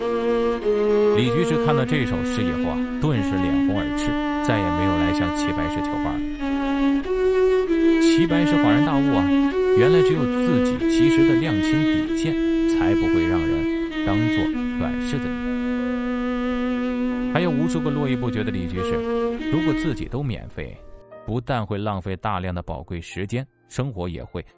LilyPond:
\new Staff \with { instrumentName = "viola" } { \time 4/4 \tempo 4 = 96 ais4 gis4 ais4 b4~ | b4 cis'4 d'2~ | d'2~ d'16 cis'4 fis'8.~ | fis'16 e'4 d'4 cis'4 fis'8.~ |
fis'16 b4 e'4 dis'4 e'8.~ | e'2~ e'16 dis'4 b8.~ | b1~ | b2 ais4 dis'4 | }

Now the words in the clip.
李居士看到这首诗以后啊，顿时脸红耳赤，再也没有来向齐白石求画了。齐白石恍然大悟啊，原来只有自己及时的亮清底线，才不会让人当做。软柿子捏，还有无数个络绎不绝的李居士。如果自己都免费，不但会浪费大量的宝贵时间，生活也会